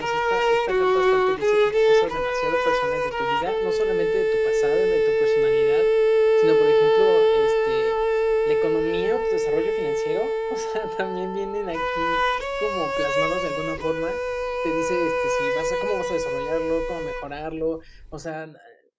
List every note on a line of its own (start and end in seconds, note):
0.00 0.68 A#4
0.68 1.37 F#4
1.40 1.72 G#4
1.72 2.07 A4
2.09 3.11 B4
3.11 3.45 A#4
3.46 11.73 A4
11.73 12.40 B4
12.40 13.78 C#5
13.80 17.24 B4